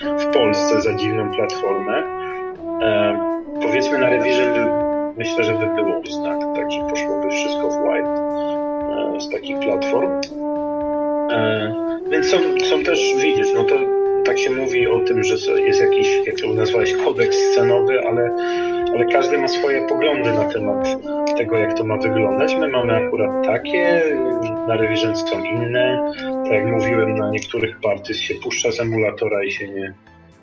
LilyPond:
\new Staff \with { instrumentName = "horn" } { \time 4/4 \tempo 4 = 70 d'4 fis'2 e'4 | d'2 e'4 d'4~ | d'2. cis'4 | d'4. e'8 fis'4 g'4~ |
g'4 fis'4 g'4 fis'4 | g'4 f'2 e'8 d'8 | c'8 d'8 e'8 c'4 b8 c'8 d'8 | e'2 d'8 c'4. | }